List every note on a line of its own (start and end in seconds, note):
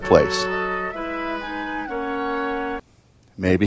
0.01 0.93 F#3
0.01 0.94 F#4
0.01 0.94 A4
0.01 0.48 C#5
0.48 0.90 D#5
0.90 1.87 G#3
0.90 1.41 E4
0.90 1.88 B4
0.90 1.37 E5
1.40 1.87 D#4
1.40 1.85 G#5
1.85 2.80 A#3
1.85 2.80 C#4
1.85 2.80 C#5
1.85 2.79 F#5